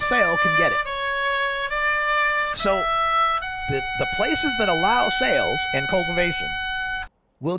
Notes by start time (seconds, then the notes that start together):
0.00 D5
0.85 C#5
1.69 D5
2.59 E5
3.41 F#5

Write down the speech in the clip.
sale can get it. So the, the places that allow sales and cultivation will